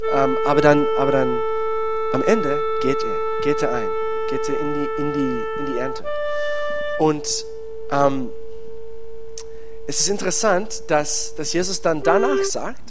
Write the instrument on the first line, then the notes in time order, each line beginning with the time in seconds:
clarinet
0.00 A4
6.03 D5
7.03 A4
12.01 G4